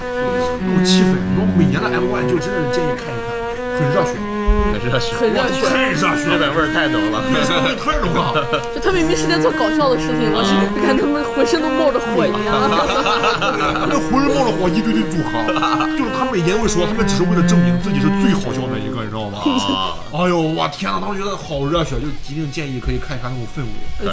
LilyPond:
\new Staff \with { instrumentName = "cello" } { \time 4/4 \tempo 4 = 101 b4 fis4 fis,4 b,4 | b4 ais4 b4 gis4 | ais4 c'4 d'4 dis'4 | c'4 ais2 dis4 |
dis'8 dis4 g8 gis8 ais4 c'8 | ais8 gis4 ais4 dis4.~ | dis4. dis'4. c'8 ais8 | gis8 g8 f4 g4 c4 | }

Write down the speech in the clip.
就是那种气氛。你说每年的 M One 就真的是建议看一看，很热血，很热血，哇很热血太热血，日本味儿太浓了。对，日本味太浓了。就他明明是在做搞笑的事情，我就就感觉他们浑身都冒着火一样。那浑身冒着火，一堆堆组合，就是他每年会说，他们只是为了证明自己是最好笑的一个，你知道吗？啊，哎呦，我天呐，当时觉得好热血，就一定建议可以看一看那种氛围。